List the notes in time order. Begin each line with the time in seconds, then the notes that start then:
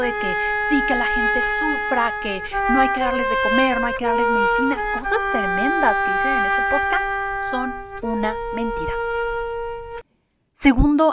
0.00 G#4
2.50 G4
2.99 C5
4.01 A#4
4.75 G#4
5.03 G4
8.01 A#4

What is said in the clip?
de que sí, que la gente sufra, que no hay que darles de comer, no hay que darles medicina, cosas tremendas que dicen en ese podcast, son una mentira. Segundo